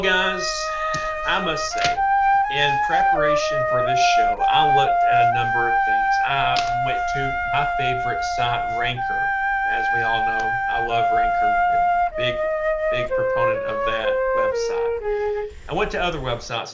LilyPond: \new Staff \with { instrumentName = "flute" } { \time 4/4 \tempo 4 = 124 dis''2.~ dis''8 f''8 | g''4 gis''4 g''8 d''8 dis''4 | f''4 g''4 f''4 g''4~ | g''4 f''2.~ |
f''2~ f''8 g''4.~ | g''2~ g''8 f''4.~ | f''4 dis''2 c''4 | cis''4 c''4 ais'4 gis'4 | }